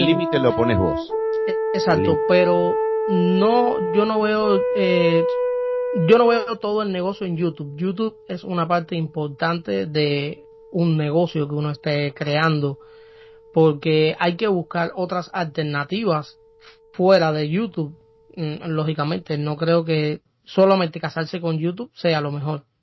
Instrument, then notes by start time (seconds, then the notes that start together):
horn
0.00 E4
1.09 A4
4.40 B4
6.56 A4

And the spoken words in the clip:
El límite lo pones vos. E, exacto, pero no, yo no veo, eh, yo no veo todo el negocio en YouTube. YouTube es una parte importante de un negocio que uno esté creando, porque hay que buscar otras alternativas fuera de YouTube. Mm, lógicamente, no creo que solamente casarse con YouTube sea lo mejor.